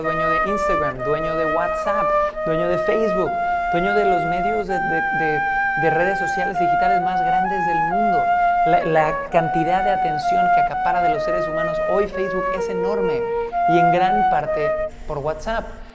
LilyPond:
\new Staff \with { instrumentName = "flute" } { \time 4/4 \tempo 4 = 129 dis''4 d''4 dis''2 | d''4 dis''2 f''4~ | f''2 g''2~ | g''2 f''4 fis''4 |
gis''4 f''2 cis''4 | fis''2 f''4 fis''8 f''8 | dis''2 cis''4 ais'4~ | ais'4 f''4 fis''4 dis''4 | }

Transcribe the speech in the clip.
dueño de Instagram, dueño de WhatsApp, dueño de Facebook, dueño de los medios de, redes sociales digitales más grandes del mundo. La, la cantidad de atención que acapara de los seres humanos hoy Facebook es enorme y en gran parte por WhatsApp.